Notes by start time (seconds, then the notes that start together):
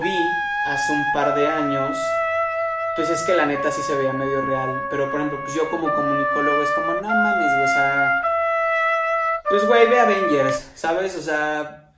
0.00 G#5
1.20 E5
3.53 C#5
5.84 D5
7.08 F5
8.22 E5
9.44 D5